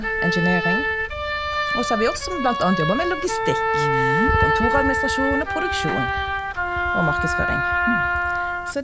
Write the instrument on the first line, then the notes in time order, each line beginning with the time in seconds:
oboe
0.02 A4
1.09 D5
2.20 C#5
3.27 A4
5.45 G4
6.55 F4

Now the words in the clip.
engineering. Og så har vi oss som bl.a. jobber med logistikk, kontoradministrasjon og produksjon. Og markedsføring. Så